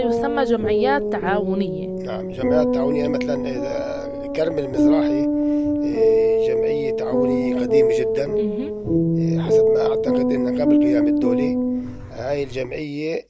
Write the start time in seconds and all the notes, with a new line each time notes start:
0.00 A#3
0.61 G#3
1.21 F#3
2.41 B3
3.54 C#4
4.75 D4
5.94 A3
7.11 B3
7.68 A3
8.27 G#3
8.86 E3
9.47 A3
10.05 B3
10.63 D4
11.21 B3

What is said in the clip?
يسمى جمعيات تعاونية. نعم جمعيات تعاونية مثلا كرم المزراحي آه، جمعية تعاونية قديمة جدا. آه، حسب ما أعتقد أنها قبل قيام الدولة هاي الجمعية